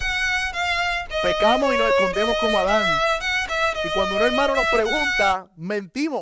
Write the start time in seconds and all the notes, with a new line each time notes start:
0.00 F#5
0.52 F5
1.10 D#5
1.62 C#5
2.13 D#5
2.67 E5
3.20 F#5
3.48 E5
3.74 D#5
4.54 E5
4.85 F#5